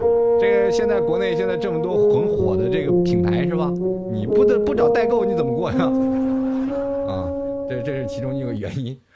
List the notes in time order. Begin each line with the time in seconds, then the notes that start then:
0.00 A#3
1.89 G#3
2.36 F#3
2.87 F3
3.79 F#3
4.28 G#3
4.77 A#3
5.72 C4
6.67 C#4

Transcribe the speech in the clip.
这个现在国内现在这么多很火的这个品牌是吧？你不得不找代购你怎么过呀？啊，这这是其中一个原因。